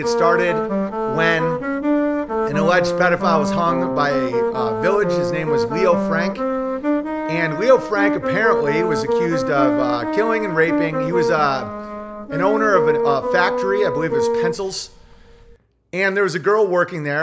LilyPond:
\new Staff \with { instrumentName = "bassoon" } { \time 4/4 \tempo 4 = 132 ais4 a8 g8 a4 b8 cis'8 | d'4 a8 g8 f4 g4 | c4 c'8 ais8 a4 f4 | ais8 a8 g4 c'4 d'8 dis'8~ |
dis'4. d'8 c'8 ais8 a4 | ais8 c'8 d'4 dis'4. d'8 | c'8 ais8 gis2 cis'4 | ais4 b2 ais4 | }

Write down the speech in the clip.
It started when an alleged pedophile was hung by a uh, village. His name was Leo Frank. And Leo Frank apparently was accused of uh, killing and raping. He was uh, an owner of a factory, I believe it was pencils. And there was a girl working there.